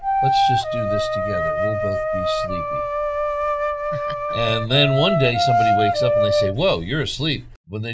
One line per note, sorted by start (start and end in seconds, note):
0.00 0.62 G5
0.62 2.47 D#5
2.47 4.66 D5
4.69 5.31 E5
5.32 5.93 F5
5.93 6.56 D5